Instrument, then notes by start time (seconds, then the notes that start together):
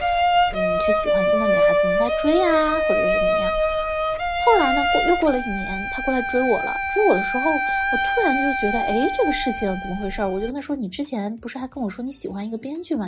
violin
0.00 F5
0.53 D#5
1.05 D5
2.08 D#5
4.18 F5
5.25 G5